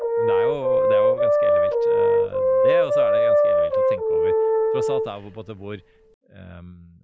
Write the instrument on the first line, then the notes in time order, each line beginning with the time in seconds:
horn
0.00 A#4
0.61 C5
1.16 D5
1.71 A#4
2.31 C5
2.87 D5
3.70 C5
3.97 A4